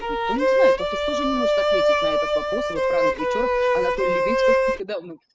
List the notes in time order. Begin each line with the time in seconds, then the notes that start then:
0.00 A#4
0.38 C5
0.77 D5
2.75 C5
3.18 B4
3.97 C5